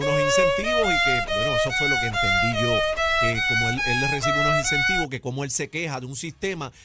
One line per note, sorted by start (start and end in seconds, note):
0.00 0.63 C#5
0.63 0.83 D#5
0.83 1.26 F5
1.27 1.69 D#5
1.69 2.11 F#5
2.13 2.53 F5
2.53 2.95 D#5
2.96 3.34 E5
3.34 3.76 F#5
3.77 4.19 G#5
4.22 4.64 E5
4.64 5.05 F#5